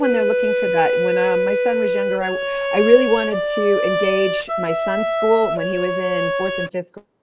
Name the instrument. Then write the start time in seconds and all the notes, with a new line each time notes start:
clarinet
0.00 B4
2.20 C#5
3.31 D5
4.47 E5
5.57 C#5